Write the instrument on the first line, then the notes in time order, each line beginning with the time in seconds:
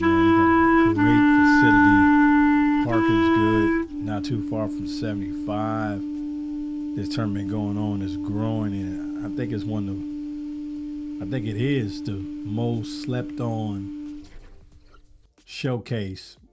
clarinet
0.00 E4
0.95 D4
2.89 E4
3.84 D4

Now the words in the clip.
man. They got a great facility. Parking's good, not too far from 75. This tournament going on is growing, and I think it's one of I think it is the most slept on showcase,